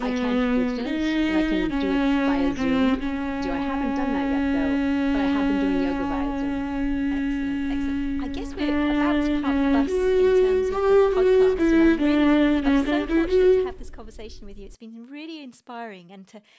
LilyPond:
\new Staff \with { instrumentName = "viola" } { \time 4/4 \tempo 4 = 140 b2 dis'2 | cis'2 c'4 cis'4~ | cis'1~ | cis'1~ |
cis'1 | d'2 cis'4 fis'4~ | fis'4 g'4 fis'4 e'4 | d'4. cis'8 d'8 e'8 fis'4 | }